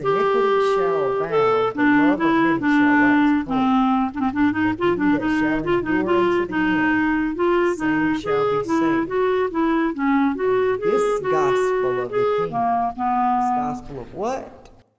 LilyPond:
\new Staff \with { instrumentName = "clarinet" } { \time 4/4 \tempo 4 = 139 g'2. a'4 | d'4 e'4 d'2 | c'4. d'16 c'16 d'8 dis'8 f'8 d'8 | dis'4 f'8 dis'8 f'4 dis'4~ |
dis'4 f'4 dis'4 gis'4 | e'4 fis'4 e'4 cis'4 | fis'4 gis'4 fis'2 | gis'4 ais4 b2 | }